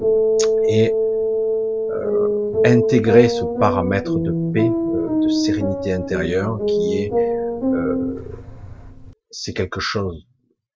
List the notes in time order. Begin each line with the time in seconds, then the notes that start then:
0.00 A3
2.02 G#3
2.53 A3
3.05 A#3
3.55 B3
4.04 E3
4.57 E4
5.06 D#4
5.59 C#4
6.09 F#3
6.58 G#3
7.10 A#3
7.61 C4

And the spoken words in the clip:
Et euh, intégrez ce paramètre de paix, euh, de sérénité intérieure qui est, c'est quelque chose